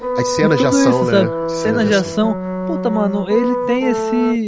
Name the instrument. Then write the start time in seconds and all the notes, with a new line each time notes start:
bassoon
0.00 B3
1.13 E3
2.21 F#3
3.27 B3
3.79 A3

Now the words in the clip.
As cenas de ação, isso, né? Cenas de ação. Puta, mano, ele tem esse.